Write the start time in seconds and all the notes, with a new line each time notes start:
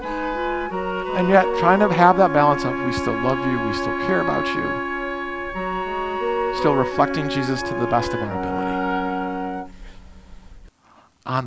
0.00 G#3 D#4 B4 G#5
0.34 F4
0.68 F#3 F#4 A#4 A#5
1.04 G#3 B4
1.39 A#3 C#5
1.74 B3
2.07 C#4 F4 G#5
5.53 F#3 F#4 A#5
5.84 G#3
6.18 A#3
6.56 B3
6.90 C#4 G#5
7.56 C#3 F4
7.94 B4
8.28 F#3 C#4 A#4 F#5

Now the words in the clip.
And yet, trying to have that balance of we still love you, we still care about you, still reflecting Jesus to the best of our ability on